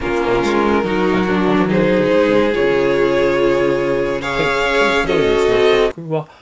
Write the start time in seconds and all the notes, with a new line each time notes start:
0.00 A#3 C#4 F4 A#4
0.43 G#3
0.83 F#3 D#4 F#4
1.28 D4
1.68 D#4 G#4 C5
2.13 G#3
2.52 C#3 F4 C#5
4.21 G#4 C#5 F5
4.64 C#4
5.06 F#4 A4 D#5
5.49 C4